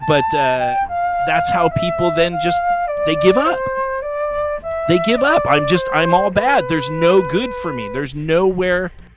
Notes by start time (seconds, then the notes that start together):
0.00 A5
0.58 G5
0.88 F5
1.70 E5
2.31 F5
2.87 D5
3.44 C5
4.01 D5
4.62 E5
5.17 D5
5.73 C5
6.34 B4